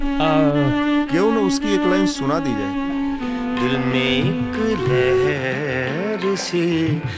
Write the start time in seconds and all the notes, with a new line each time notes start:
0.00 C#4
0.54 D4
1.07 C#4
1.60 D4
2.15 C#4
3.19 B3
4.78 F#4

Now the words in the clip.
आ... क्यों ना उसकी एक लाइन सुना दी जाए। दिल में एक लहर सी